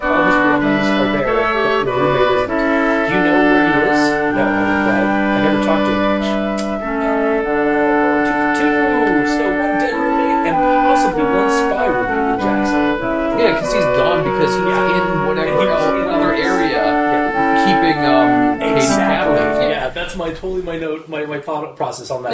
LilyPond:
<<
  \new Staff \with { instrumentName = "flute" } { \time 4/4 \tempo 4 = 97 d''4 e''2 d''4 | e''4 fis''2 g''4~ | g''4 d''4 e''2 | fis''2.~ fis''8 g''8 |
a''4 g''4 fis''2~ | fis''4 e''4 d''4 cis''4~ | cis''4 d''4 e''8 fis''16 g''16 fis''4 | g''4 fis''4 e''4 d''4 | }
  \new Staff \with { instrumentName = "oboe" } { \time 4/4 fis'4 b'4 cis''4 b'4 | a'2. ais'4 | b'2. a'4~ | a'1~ |
a'4 b'4 cis''4 fis'4 | b'4. ais'8 b'4 ais'4~ | ais'4 b'4 a'2~ | a'2~ a'8 g'8 fis'4 | }
  \new Staff \with { instrumentName = "clarinet" } { \time 4/4 d'2 a'8 g'8 fis'4 | e'4 d'2.~ | d'2. cis'4 | d'1 |
e'4 d'4 cis'4 b8 cis'8 | d'4 e'4 fis'2~ | fis'2 e'4 d'4 | e'4 d'4 cis'4 a4 | }
  \new Staff \with { instrumentName = "bassoon" } { \time 4/4 b4 g4 a4 b4 | cis'4 d'4 d4 g4~ | g2. a4 | d2. d'4 |
cis'4 b4 ais4 b8 a8 | g8 d8 cis4 b,4 fis4~ | fis4 b8 cis'8 d'8 cis'8 d'4 | cis'4 d'4 a8 g8 d4 | }
>>